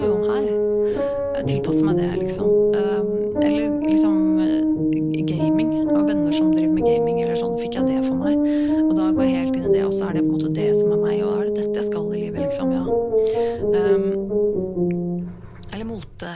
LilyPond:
\new Staff \with { instrumentName = "tuba" } { \time 4/4 \tempo 4 = 126 gis2 cis'4 cis8 dis8 | f8 fis8 gis2 d'4 | dis'2 dis4~ dis16 dis'8.~ | dis'16 d'4 dis'4 ais4.~ ais16~ |
ais16 c'4 d'4 dis'4 c'8.~ | c'16 g4 dis4 gis4.~ gis16~ | gis2 cis'8 c'8 ais8 a8 | ais8 gis8 g4 gis8 fis8 f4 | }